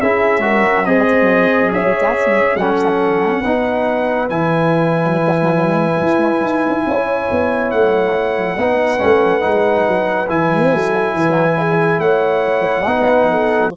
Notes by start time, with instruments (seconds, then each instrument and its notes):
0.00 tuba C#4, trombone E4, horn G#4, trumpet E5
0.40 trombone F#4, horn A#4
0.85 tuba C4, trombone G#4, horn C5, trumpet D#5
1.72 tuba C#4, horn C#5, trumpet E5
2.55 tuba F#3, trombone C#4, horn A4, trumpet F#5
3.40 tuba B3, trombone D#4, horn B4
4.29 tuba E3, trombone E4, trumpet G#5
6.00 tuba E4
6.41 tuba D#4
6.86 tuba C#4, horn C#5
7.31 tuba B3
7.71 tuba A3, trumpet F#5
8.58 tuba B3, trombone D#4, horn B4
8.97 tuba A3, trombone C#4
9.40 tuba G#3, trombone D#4
9.87 tuba F#3
10.28 tuba E3, trombone E4, trumpet G#5
10.72 tuba F#3, horn A4
11.14 tuba E3, horn B4
11.58 horn G#4
11.99 tuba A3, horn C#5, trumpet F#5
12.86 tuba B3, trombone D#4, horn B4
13.30 horn A4